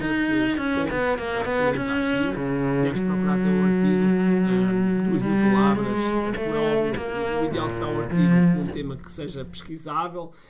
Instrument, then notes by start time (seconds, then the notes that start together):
cello
0.00 D#4
0.57 C#4
0.90 B3
1.18 A#3
1.45 B3
1.76 C#4
2.35 C#3
2.94 F#3
5.21 G3
5.75 G#3
6.36 A3
6.96 A#3
7.51 A#2
8.10 F3